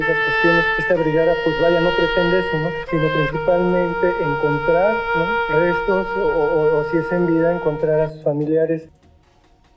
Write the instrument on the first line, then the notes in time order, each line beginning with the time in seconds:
oboe
0.00 A4
0.95 A#4
2.87 C5
3.32 A#4